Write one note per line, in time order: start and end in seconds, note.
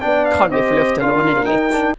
0.00 0.49 B3
0.00 0.48 D4
0.00 0.50 D5
0.00 0.25 G5
0.25 0.49 F5
0.49 0.98 C4
0.49 1.00 G4
0.49 0.98 C5
0.49 0.99 D#5
0.98 1.47 D4
0.98 1.45 F4
0.98 1.94 A#4
0.98 1.45 F5
1.45 1.69 D#4
1.45 1.94 D#4
1.45 1.93 G5
1.72 1.94 D4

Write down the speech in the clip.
Kan vi få lov til å låne de litt?